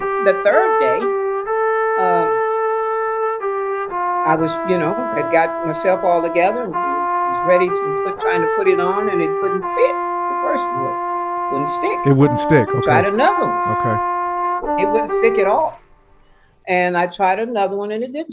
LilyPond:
\new Staff \with { instrumentName = "trombone" } { \time 4/4 \tempo 4 = 123 g'4 a'4 g'4 a'4~ | a'2. g'4 | f'4 e'2.~ | e'4.~ e'16 f'2 g'16~ |
g'8. a'4 g'2 f'16~ | f'1~ | f'4 d'4 g'4 f'4~ | f'2 d'4 g'4 | }